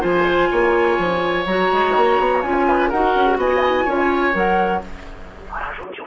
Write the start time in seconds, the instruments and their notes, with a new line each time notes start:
0.00 bassoon F3, clarinet F4, oboe C5, flute G#5
0.50 bassoon A#3, oboe C#5
0.98 bassoon F3
1.45 bassoon F#3, clarinet F#4, flute A#5
1.72 bassoon G#3
1.95 bassoon A#3
2.19 bassoon B3
2.41 bassoon C#4, clarinet F4, flute G#5
2.68 oboe B4
2.89 bassoon D#4, clarinet F#4, oboe A#4, flute F#5
3.15 bassoon C#4
3.37 bassoon B3, oboe D#5, flute G#5
3.84 bassoon C#4, clarinet F4, oboe C#5
4.32 bassoon F#3, clarinet A#4, flute F#5